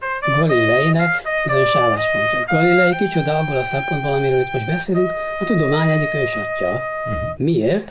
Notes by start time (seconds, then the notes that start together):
0.01 C5
0.21 D5
0.48 D#5
0.98 F5
1.25 D#5
1.48 D5
1.96 D#5
2.47 F5
2.92 G5
4.93 D#5